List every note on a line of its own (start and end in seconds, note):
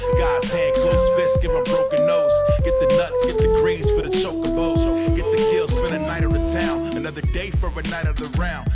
0.00 0.47 B4
0.49 1.43 C5
1.45 1.66 B4
1.66 1.89 C5
1.89 2.60 D5
2.60 3.08 C5
3.09 3.31 B4
3.31 3.79 A4
3.79 4.03 G#4
4.06 4.27 F#4
4.27 5.21 E4
5.21 5.69 A4
5.70 5.91 B4
5.91 6.14 D#4
6.15 7.10 E4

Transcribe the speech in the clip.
God's hand, close fist, give 'em broken nose. Get the nuts, get the greens for the chocobos. Get the kill, spend a night on the town. Another day for a night of the round.